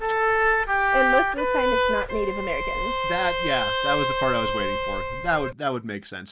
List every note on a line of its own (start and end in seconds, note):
0.00 0.66 A4
0.66 1.35 G4
1.36 2.05 B4
2.08 5.53 C5